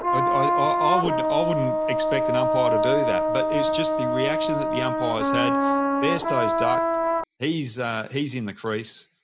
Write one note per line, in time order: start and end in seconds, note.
0.00 1.03 F4
1.07 5.17 D#4
5.17 6.20 C#4
6.23 7.24 E4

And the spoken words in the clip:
I, I, I would I wouldn't expect an umpire to do that, but it's just the reaction that the umpires had. Bairstow's ducked. He's uh, he's in the crease.